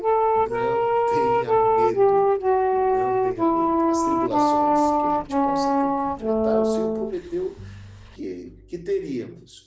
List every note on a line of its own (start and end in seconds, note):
0.00 0.48 A4
0.49 1.44 A#4
1.44 1.91 A4
1.91 2.37 G4
2.37 3.32 F#4
3.34 4.28 E4
4.28 5.23 D4
5.26 6.17 C#4
6.17 7.12 A3